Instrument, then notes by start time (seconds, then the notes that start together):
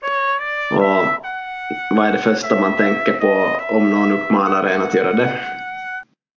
trumpet
0.02 C#5
0.39 D5
0.79 E5
1.23 F#5
2.42 E5
3.20 D#5
3.59 E5
4.45 F#5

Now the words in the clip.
Och vad är det första man tänker på om någon uppmanar en att göra det?